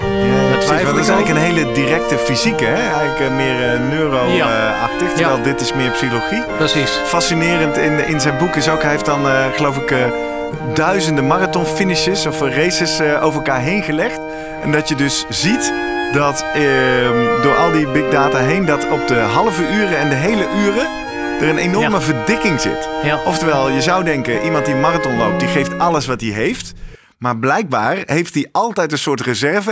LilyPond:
<<
  \new Staff \with { instrumentName = "violin" } { \time 4/4 \tempo 4 = 74 d''4 f''4 d''4 g''4~ | g''4 gis''2 g''4 | f''2 dis''4 f''4~ | f''4 g''2.~ |
g''2. gis''4 | g''4 f''4 dis''4 f''4 | g''4 gis''2 g''4~ | g''2 c''4 cis''4 | }
  \new Staff \with { instrumentName = "oboe" } { \time 4/4 ais'4 c''4. ais'4.~ | ais'4 c''4. ais'4. | c''4 ais'8 gis'8 g'4 c''4 | ais'1~ |
ais'1~ | ais'8 dis''8 d''4 c''4 ais'4~ | ais'4 c''4 ais'2~ | ais'2 gis'2 | }
  \new Staff \with { instrumentName = "horn" } { \time 4/4 g'4 f'2 dis'4~ | dis'2 f'4. dis'8~ | dis'8 d'16 c'16 d'4 dis'2 | d'4 dis'2.~ |
dis'2. f'4 | dis'8 ais'4 gis'8 g'4 f'4 | dis'2 f'4 dis'4~ | dis'2. cis'4 | }
  \new Staff \with { instrumentName = "double bass" } { \time 4/4 g4 a4 ais4 dis4 | dis'8 d'8 c'4 d'4 dis'4 | gis4 ais4 c'8 ais8 gis4 | ais4 dis2.~ |
dis2 dis'4 d'4 | dis'4 ais4 c'4 d'4 | dis'4 c'4 d'4 dis'4~ | dis'4 dis4 gis4 f4 | }
>>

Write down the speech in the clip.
Ja, ja dat is eigenlijk een hele directe fysieke, hè? eigenlijk uh, meer uh, neuro-achtig. terwijl dit is meer psychologie. Precies. Fascinerend in, in zijn boek is ook, hij heeft dan geloof ik duizenden marathon finishes of races over elkaar heen gelegd. En dat je dus ziet dat ehm, door al die big data heen, dat op de halve uren en de hele uren er een enorme verdikking zit. Oftewel, je zou denken, iemand die een marathon loopt, die geeft alles wat hij heeft. Maar blijkbaar heeft hij altijd een soort reserve.